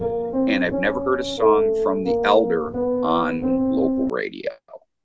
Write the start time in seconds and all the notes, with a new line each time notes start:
0.00 A#3
0.33 C4
0.70 C#4
1.37 A3
2.05 A#3
2.73 B3
3.42 C4